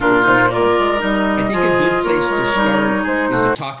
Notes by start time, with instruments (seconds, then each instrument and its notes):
0.00 bassoon A#2, clarinet D4, oboe F4, flute A#4
0.22 clarinet D#4, flute C5
0.49 bassoon A#3, clarinet F4, oboe A#4, flute D5
0.78 bassoon G#3
0.98 bassoon G3, clarinet D#4, flute D#5
1.51 bassoon F3, clarinet F4, oboe G#4
2.03 bassoon A#3, oboe A#4, flute C#5
2.30 bassoon G#3
2.53 bassoon G3, clarinet D#4
3.02 bassoon G#3, oboe G#4, flute C5
3.30 bassoon A3, oboe F#4